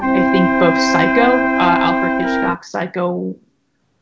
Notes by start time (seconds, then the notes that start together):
0.00 C4 E4 C5 G5
2.23 A#4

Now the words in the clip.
I think both Psycho, uh, Alfred Hitchcock's Psycho,